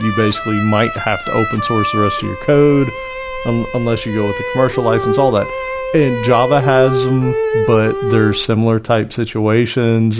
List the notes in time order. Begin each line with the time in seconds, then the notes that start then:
0.00 D5
0.34 E5
0.97 F5
1.24 E5
1.57 D5
2.22 C5
4.08 B4
4.72 G4
5.35 C5
5.98 B4
6.59 G4
7.21 A4
7.84 G4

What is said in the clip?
you basically might have to open source the rest of your code un- unless you go with the commercial license, all that. And Java has them, but there's similar type situations